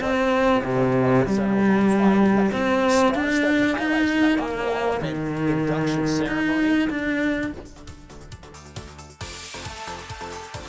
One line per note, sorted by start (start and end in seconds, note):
0.00 0.62 C4
0.63 1.26 C3
1.26 2.51 G3
2.51 3.14 C4
3.14 3.76 D4
3.78 4.38 D#4
4.38 5.01 A#3
5.02 6.26 D#3
6.26 6.89 D#4
6.89 7.52 D4